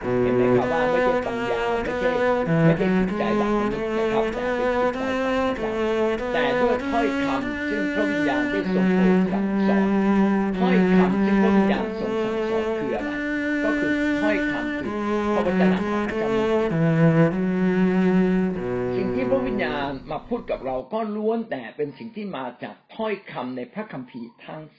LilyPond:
\new Staff \with { instrumentName = "cello" } { \time 4/4 \tempo 4 = 97 b,4 b4 ais4 b4 | e8 fis8 gis4 a4 b4 | c'4 a4 b4 cis'4 | d'2 fis4 g4~ |
g4 fis4 g4 a4~ | a4 d'2. | gis4 fis8 gis8 a4 e4 | fis2 b,2 | }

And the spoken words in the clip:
เห็นไหมครับว่าไม่ใช่ปัญญาไม่ใช่ไม่ใช่จิตใจแบบมนุษย์นะครับ แต่เป็นจิตใจฝ่ายพระเจ้าแต่ด้วยถ้อยคำซึ่งพระวิญญาณได้ทรงโปรดสั่งสอนถ้อยคำซึ่งพระวิญญาณทรงสั่งสอนคืออะไรก็คือถ้อยคำคือพระวจนะของพระเจ้านั่นเองสิ่งที่พระวิญญาณมาพูดกับเราก็ล้วนแต่เป็นสิ่งที่มาจากถ้อยคำในพระคัมภีร์ทั้ง